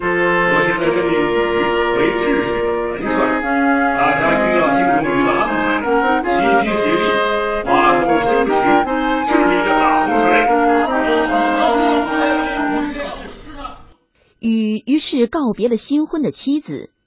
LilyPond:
<<
  \new Staff \with { instrumentName = "flute" } { \time 4/4 \tempo 4 = 149 c''2 d''2~ | d''2.~ d''8 dis''8~ | dis''8 f''2 dis''4 f''8~ | f''8 gis''2 fis''4 f''8~ |
f''8 dis''2~ dis''8 f''4~ | f''4 g''4 gis''2 | g''4 f''2 dis''4 | f''2 g''2 | }
  \new Staff \with { instrumentName = "oboe" } { \time 4/4 a'2 ais'2~ | ais'2.~ ais'8 gis'8~ | gis'1~ | gis'8 cis''4 c''4 ais'4 gis'8 |
ais'8 c''2~ c''8 gis'4 | cis''8 c''8 ais'4 c''4 ais'4~ | ais'4 c''4 ais'8 gis'8 g'4 | c''4 ais'2. | }
  \new Staff \with { instrumentName = "clarinet" } { \time 4/4 f'1~ | f'2.~ f'8 dis'8~ | dis'8 cis'2 gis4 cis'8 | dis'8 f'4 dis'4 cis'8 dis'8 f'8 |
g'8 gis'2~ gis'8 f'4 | ais'8 gis'8 g'8 f'8 dis'4 f'4 | dis'2 d'4 dis'4~ | dis'4 d'4 dis'4 d'4 | }
  \new Staff \with { instrumentName = "bassoon" } { \time 4/4 f2 ais2~ | ais2.~ ais8 c'8~ | c'8 cis'2 c'4 cis'8~ | cis'8 cis4 gis4 ais8 c'8 cis'8~ |
cis'8 gis2~ gis8 cis'8 c'8 | ais4 dis'8 d'8 c'4 d'4 | dis'4 a4 ais4 c'8 ais8 | gis4 ais4 dis2 | }
>>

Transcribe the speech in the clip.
我现在任命禹为治水的元帅，大家一定要听从禹的安排，齐心协力挖沟修渠，治理这大洪水。好，好，好，好，禹于是告别了新婚的妻子，